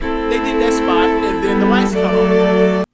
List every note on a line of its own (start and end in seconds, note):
0.01 1.43 A3
0.01 1.44 C4
0.01 1.91 E4
0.01 1.92 A4
1.44 1.90 G3
1.44 1.91 B3
1.90 2.84 F#3
1.90 2.84 A3
1.90 2.84 A4
1.90 2.84 D5